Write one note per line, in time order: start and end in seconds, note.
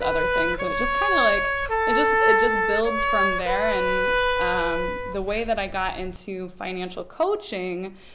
0.00 0.57 B4
0.58 1.69 C#5
1.69 2.83 A4
2.84 3.41 C#5
3.45 5.16 B4